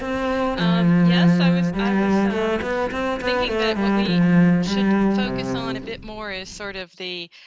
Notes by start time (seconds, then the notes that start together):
0.00 C4
0.58 F3
1.73 G3
2.30 A3
2.61 B3
2.91 C4
3.20 B3
3.48 A3
3.75 G3
4.07 F3
4.66 G3
5.23 C3